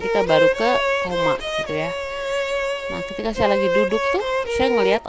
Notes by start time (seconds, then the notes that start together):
0.00 A#4
0.27 C5
0.53 C#5
1.10 C5
1.40 D#5
1.66 C#5
3.34 C5
3.90 C#5
4.20 C5
4.45 A#4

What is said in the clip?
kita baru ke Roma gitu ya. Nah ketika saya lagi duduk tuh, saya ngelihat